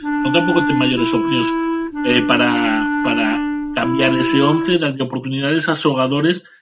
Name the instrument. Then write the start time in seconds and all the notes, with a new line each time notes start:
clarinet
0.00 D4
0.94 E4
1.91 D4
3.79 E4